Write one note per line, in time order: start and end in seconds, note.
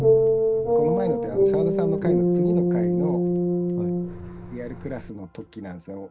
0.00 0.65 A3
0.65 1.32 A#3
1.34 2.02 G3
2.03 4.05 F3